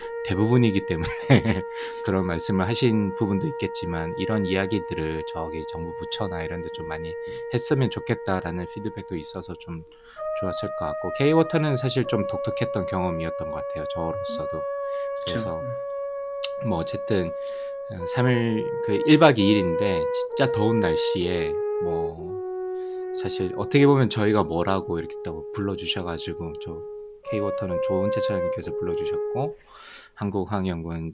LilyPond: \new Staff \with { instrumentName = "horn" } { \time 4/4 \tempo 4 = 65 ais'1~ | ais'1~ | ais'2. dis''4~ | dis''4 cis''2.~ |
cis''2.~ cis''8 b'8 | ais'4 b'4 ais'4 gis'4 | fis'2 gis'2~ | gis'4. cis''8 c''4 gis'4 | }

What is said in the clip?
대부분이기 때문에 그런 말씀을 하신 부분도 있겠지만 이런 이야기들을 저기 정부 부처나 이런 데좀 많이 했으면 좋겠다라는 피드백도 있어서 좀 좋았을 것 같고 K-워터는 사실 좀 독특했던 경험이었던 것 같아요. 저로서도. 그래서 그렇죠. 뭐 어쨌든 3일 그 1박 2일인데 진짜 더운 날씨에 뭐 사실 어떻게 보면 저희가 뭐라고 이렇게 또 불러 주셔 가지고 저 K-워터는 좋은 채 차장님께서 불러주셨고 한국항연구원